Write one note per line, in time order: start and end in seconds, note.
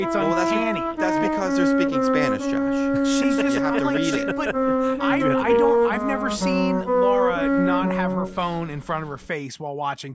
0.00 0.94 E4
0.96 1.43 D#4
1.43 1.90 C#4
1.90 2.38 C4
2.38 4.50 C#4
4.52 4.97 C4
4.97 5.19 C#4
5.19 5.42 C4
5.44 5.90 A#3
5.90 6.37 G#3
6.40 6.84 F#3
6.84 7.31 B3
7.35 7.81 C#4
7.81 8.28 F#3